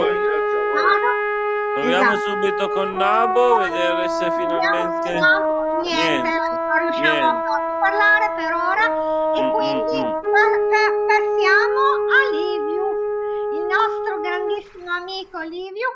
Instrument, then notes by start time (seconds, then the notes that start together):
trombone
0.00 G#4
2.95 F#4
3.68 E4
5.12 D#4
5.85 E4
8.79 D#4
10.23 G#4